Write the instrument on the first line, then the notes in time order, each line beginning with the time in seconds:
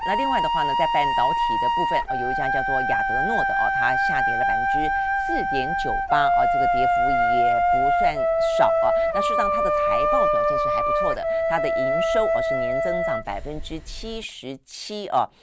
flute
0.00 A#5
2.06 G5
6.08 F5
8.13 E5
9.12 D5
11.20 E5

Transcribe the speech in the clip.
那另外的话呢，在半导体的部分，呃，有一家叫做亚德诺的哦，它下跌了百分之四点九八啊，这个跌幅也不算少啊。那事实上，它的财报表现是还不错的，它的营收而、是年增长百分之七十七啊，